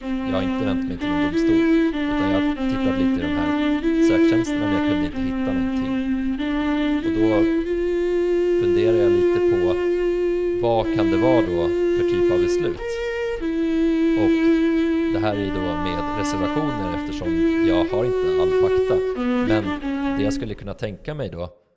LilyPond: \new Staff \with { instrumentName = "viola" } { \time 4/4 \tempo 4 = 94 c'4. d'8 e'4 d'4 | c'4 d'4 e'4 d'4 | c'2 d'4 e'4 | f'1~ |
f'4 e'4 f'2 | ais'4 e'2. | d'2. e'4 | fis'2 b8 e'16 d'16 cis'4 | }